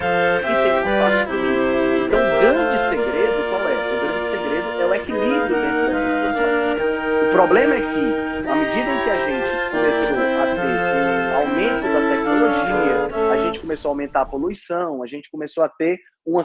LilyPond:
<<
  \new Staff \with { instrumentName = "clarinet" } { \time 4/4 \tempo 4 = 142 f''4 e''4 d''4 c''4~ | c''4 e''4 f''4 d''4~ | d''1 | dis''8 f''8 fis''4 f''2 |
g''1 | ais''2 a''4 g''4~ | g''4 f''2 g''4 | a''4 f''2 e''4 | }
  \new Staff \with { instrumentName = "clarinet" } { \time 4/4 c''2 b'4 g'4~ | g'4 c''2 ais'4~ | ais'1 | gis'4 ais'4 b'4 ais'4~ |
ais'1 | dis''4 cis''8 c''4. d''4 | c''2.~ c''8 ais'8 | a'2 gis'4 a'4 | }
  \new Staff \with { instrumentName = "cello" } { \time 4/4 a'4 g'4. f'8 e'4~ | e'4 g'4 f'2~ | f'1 | dis'2. d'4 |
dis'1 | g'2~ g'8 f'4 e'16 d'16 | e'4 a'2 e'4~ | e'4 d'8 cis'8 b4 cis'4 | }
  \new Staff \with { instrumentName = "bassoon" } { \time 4/4 f4 c'4 g4 c4~ | c4 c'8 ais8 a4 ais4~ | ais1 | b4 ais4 gis4 ais4 |
dis1 | dis'4 e'4 f'4 ais4 | c'4 f2 c'4 | cis'4 d'4 d4 a4 | }
>>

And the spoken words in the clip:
e tem uma face ruim. Então o grande segredo qual é? O grande segredo é o equilíbrio dentro dessas duas faces. O problema é que, à medida em que a gente começou a ter um aumento da tecnologia, a gente começou a aumentar a poluição, a gente começou a ter uma